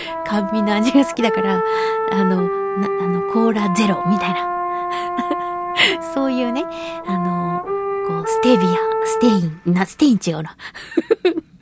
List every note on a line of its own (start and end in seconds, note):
0.00 1.18 E4
1.18 2.36 A4
2.36 3.53 G4
3.55 5.88 F4
5.88 7.05 E4
7.05 7.64 F4
7.66 8.23 G4
8.23 9.41 A4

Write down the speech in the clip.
甘味の味が好きだから、あの、な、あの、コーラゼロみたいな。そういうね、あの、こう、ステビア、ステイン、な、ステイン違うな。